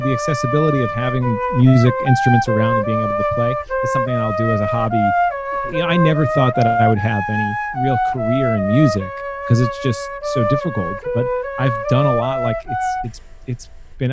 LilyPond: \new Staff \with { instrumentName = "flute" } { \time 4/4 \tempo 4 = 147 d''2. b'4 | e''8 c''8 g''4 c''4 d''4~ | d''4 c''4 dis''2 | f''4 cis''4 c''4 dis''4 |
f''4 gis''2 fis''4 | e''4 dis''4 cis''2~ | cis''4 d''4 cis''4 b'4 | cis''4 d''4 e''4 fis''4 | }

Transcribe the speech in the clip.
the accessibility of having music instruments around and being able to play is something i'll do as a hobby. You know, i never thought that i would have any real career in music because it's just so difficult but i've done a lot like it's it's it's been